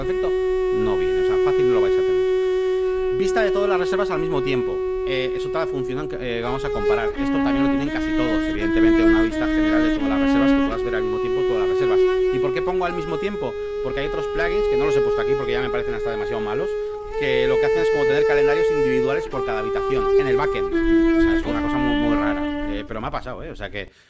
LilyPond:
\new Staff \with { instrumentName = "viola" } { \time 4/4 \tempo 4 = 84 fis'1~ | fis'1~ | fis'4 gis'4 cis'4 dis'4 | e'4 dis'4 cis'4 fis'4~ |
fis'2 gis'2~ | gis'1 | a'2. g'4~ | g'4 e'4 d'2 | }